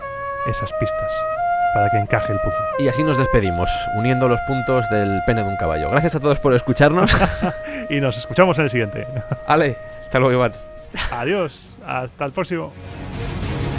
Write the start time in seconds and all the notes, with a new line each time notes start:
0.00 C#5
0.69 D#5
1.36 F5
2.07 D#5
2.72 C5
3.43 F5
6.12 D#5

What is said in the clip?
esas pistas para que encaje el puzzle. y así nos despedimos uniendo los puntos del pene de un caballo gracias a todos por escucharnos Y nos escuchamos en el siguiente. Ale hasta luego Iván Adiós, hasta el próximo.